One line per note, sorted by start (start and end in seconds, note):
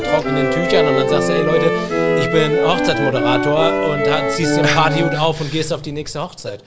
0.00 0.23 B3
0.00 0.21 D4
0.00 0.21 D5
0.00 0.22 F5
0.21 1.46 C4
0.21 0.44 C4
0.21 0.64 G4
0.21 1.07 E5
0.44 0.65 B3
0.64 0.86 A3
0.64 1.27 A4
0.86 1.07 G3
1.08 1.89 F3
1.08 1.89 D5
1.27 1.48 G#4
1.49 1.70 B3
1.49 1.89 A4
1.70 1.88 A3
1.88 2.31 E3
1.88 2.30 B3
1.88 2.29 G#4
1.88 2.52 E5
2.29 2.51 A3
2.29 2.71 A3
2.29 2.71 A4
2.51 2.72 C#4
2.51 2.71 F#5
2.71 2.92 B3
2.71 2.93 B3
2.71 2.93 D4
2.71 3.13 G5
2.93 3.13 A3
2.93 3.14 C#4
2.93 3.12 E4
3.12 3.96 D4
3.12 3.56 D4
3.12 3.54 F#4
3.12 3.56 F#5
3.56 3.96 G3
3.56 3.95 B4
3.56 4.41 E5
3.95 4.38 A3
3.95 4.40 C#4
3.95 5.20 A4
4.39 5.22 D3
4.39 4.80 D4
4.39 5.24 F#5
4.80 5.21 C#4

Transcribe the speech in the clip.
trockenen Tüchern und dann sagst du, ey Leute, ich bin Hochzeitsmoderator und hat, ziehst dir einen Partyhut auf und gehst auf die nächste Hochzeit.